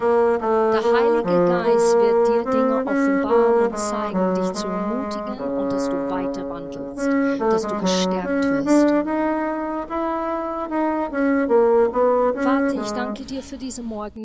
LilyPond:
\new Staff \with { instrumentName = "bassoon" } { \time 4/4 \tempo 4 = 146 ais4 a4 ais4 f4 | ais2 c'4 cis'4 | ais4 gis4 fis4 gis4~ | gis4 cis2.~ |
cis4 cis'4 a8 gis8 fis4 | cis'4 d'4 dis'2 | e'2 dis'4 cis'4 | ais4 b4 cis'4 gis4 | }